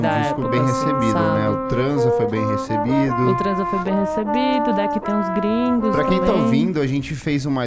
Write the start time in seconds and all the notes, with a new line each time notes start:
0.00 D4
0.38 C4
1.93 A#3
2.34 C4
2.67 D4
2.88 D#4
3.08 F4
3.88 D#4
4.24 D4
5.03 E4
5.79 C4